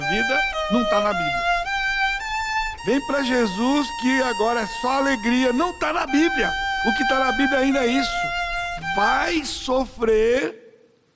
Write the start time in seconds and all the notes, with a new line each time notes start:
0.00 G5
0.52 D#5
1.10 F5
1.64 G5
2.19 A5
2.77 A#5
6.07 G5
7.70 F5
8.81 G5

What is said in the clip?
vida, não está na Bíblia. Vem para Jesus que agora é só alegria, não está na Bíblia. O que está na Bíblia ainda é isso. Vai sofrer